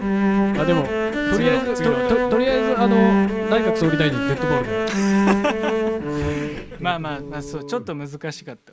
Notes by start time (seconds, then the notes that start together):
0.00 G3
0.58 C4
0.85 A3
1.13 D4
1.41 C4
1.66 B3
2.49 A3
2.76 G3
3.29 A3
3.86 D4
4.12 C#4
4.37 B3
4.65 A3
4.92 G3
5.47 A3
6.00 D3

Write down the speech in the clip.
まあでもとりあえずねとととりあえずあの内閣総理大臣デッドボールで。まあまあまあそうちょっと難しかった。